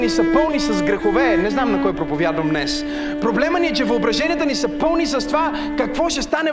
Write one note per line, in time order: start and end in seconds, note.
0.00 0.48 E4
0.50 0.98 D4
1.01 1.48 E4
1.48 1.94 C#4
1.94 6.29 D4